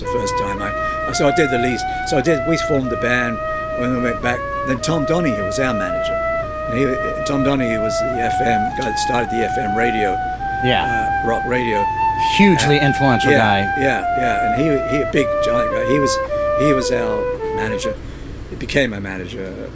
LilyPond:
\new Staff \with { instrumentName = "flute" } { \time 4/4 \tempo 4 = 107 b'4 dis''4 f''4 fis''4 | e''4 dis''2~ dis''8 cis''8~ | cis''8 dis''2 e''4 dis''8~ | dis''4. e''4 fis''4 gis''8~ |
gis''8 fis''2 g''4.~ | g''8 a''2 g''4.~ | g''4 f''4 e''4 d''4 | c''4 d''4 b'4 a'8 b'16 c''16 | }